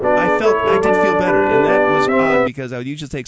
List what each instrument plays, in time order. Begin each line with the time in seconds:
0.00 tuba B3, trombone D4, horn F#4, trumpet D5
0.23 horn G#4
0.41 tuba A3, trombone E4, horn A4, trumpet C#5
0.64 tuba G3
0.82 tuba F#3, trombone D4, trumpet D5
1.25 tuba G3, horn G4, trumpet B4
1.48 tuba A3
1.65 tuba B3, trumpet D5
2.06 tuba C4, trombone C4, trumpet E5
2.28 trombone B3